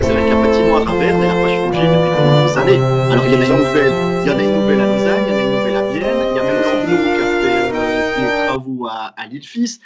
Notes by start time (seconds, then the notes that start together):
0.00 A3 C4 E4 A4
0.85 F3 F4 A4 C5
1.71 E3 B4 D5
2.14 D3
2.56 C3 G4 C5 E5
3.44 C4
3.88 F3
4.28 G3 B4 D5
5.99 C4 C5 D#5
6.40 D4
6.86 F4 A#4 F5
7.69 D#4 G5
8.13 D4